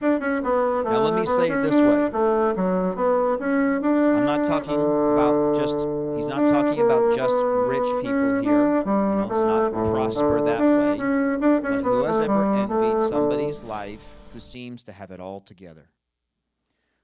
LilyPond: \new Staff \with { instrumentName = "bassoon" } { \time 4/4 \tempo 4 = 142 d'8 cis'8 b4 a4 b8 cis'8 | d'4 a4 fis4 b4 | cis'4 d'2 d4~ | d2. d'4 |
ais4 b2 cis'4 | d'4 g4 a4 a,4 | d4 d'4 cis'4 d'8 cis'8 | b8 a8 g4 a4 d4 | }